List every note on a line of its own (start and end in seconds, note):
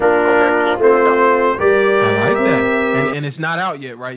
0.00 0.78 A#3
0.00 0.79 D4
0.00 1.56 F4
0.00 0.79 A#4
0.78 1.57 A3
0.78 1.57 C4
0.78 1.59 C5
1.57 2.37 G3
1.57 3.13 G4
1.57 3.13 A#4
1.57 2.34 D5
2.34 3.13 C4
2.34 3.13 E5